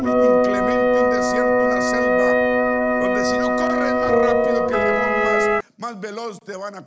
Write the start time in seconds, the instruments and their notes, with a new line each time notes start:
0.00 tuba B3, trombone F#4, horn B4, trumpet D#5
4.08 tuba A#3
4.71 tuba G#3, trombone G#4, trumpet E5